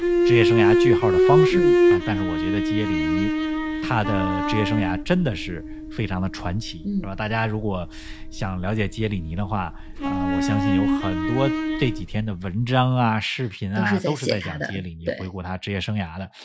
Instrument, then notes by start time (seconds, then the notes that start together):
viola
0.00 F4
1.00 F#4
1.50 F4
2.00 D#4
4.03 D4
5.03 D#4
10.00 C#4
11.00 D#4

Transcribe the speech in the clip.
职业生涯句号的方式、嗯啊，但是我觉得基耶里尼他的职业生涯真的是非常的传奇，嗯是吧？大家如果想了解杰里尼的话，呃，我相信有很多这几天的文章啊、视频啊，都是在讲杰里尼回顾他职业生涯的。